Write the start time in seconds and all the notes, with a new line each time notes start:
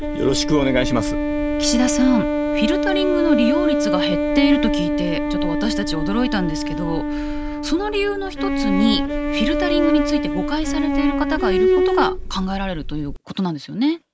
0.00 D4
8.35 C#4
9.08 D4
10.63 C#4
11.38 F#4